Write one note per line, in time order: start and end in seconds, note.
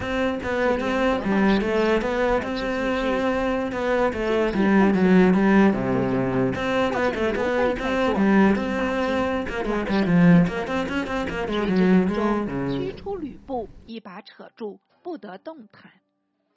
0.00 0.39 C4
0.43 0.80 B3
0.80 1.20 C4
1.24 1.61 G3
1.61 2.01 A3
2.01 2.42 B3
2.42 3.72 C4
3.72 4.12 B3
4.13 4.53 A3
4.54 4.94 G3
4.94 5.34 F#3
5.34 5.73 G3
5.73 6.53 C3
6.55 6.93 C4
6.93 7.13 B3
7.14 7.34 A3
7.35 7.76 B3
7.79 8.15 C4
8.15 8.55 G3
8.55 9.46 C4
9.48 9.64 A#3
9.64 9.85 G#3
9.89 10.06 G3
10.06 10.46 F3
10.47 10.67 A#3
10.67 10.87 C4
10.88 11.06 C#4
11.06 11.27 C4
11.29 11.47 A#3
11.47 11.68 G#3
11.68 12.07 F#3
12.07 12.47 G#3
12.47 12.87 C#3